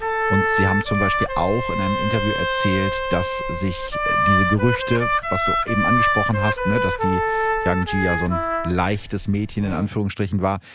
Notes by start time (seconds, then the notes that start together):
0.00 A4
0.85 D5
1.28 C5
3.91 D5
4.58 B4
4.78 C5
4.99 D5
5.22 E5
5.66 D5
6.32 C5
6.56 B4
6.99 A4
7.86 G#4
8.28 E4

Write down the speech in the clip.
Und sie haben zum Beispiel auch in einem Interview erzählt, dass sich diese Gerüchte, was du eben angesprochen hast, ne, dass die Yang Ji ja so ein leichtes Mädchen in Anführungsstrichen war,